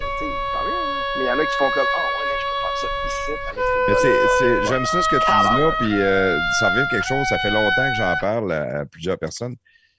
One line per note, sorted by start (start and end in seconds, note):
0.00 3.53 C#5
3.56 4.71 B4
4.71 5.88 D#5
5.89 7.05 F5
7.05 8.22 F#5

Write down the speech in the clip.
tu sais, pas bien, là. Mais il y en a qui font comme, ah, ouais, mais je peux faire ça ici avec ces Mais j'aime ça ce que tu dis là, puis euh, ça revient de quelque chose. Ça fait longtemps que j'en parle à, plusieurs personnes.